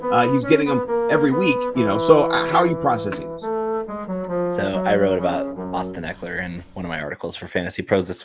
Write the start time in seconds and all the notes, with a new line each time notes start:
0.00 B3
0.41 C#4
0.64 B3
0.86 A#3
1.30 B3
1.74 E3
3.40 A3
3.87 G#3
4.07 F#3
4.27 F3
4.73 F#3
5.17 C#3
5.54 F#2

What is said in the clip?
Uh, he's getting them every week, you know. So, uh, how are you processing this? So, I wrote about Austin Ekeler in one of my articles for Fantasy Pros this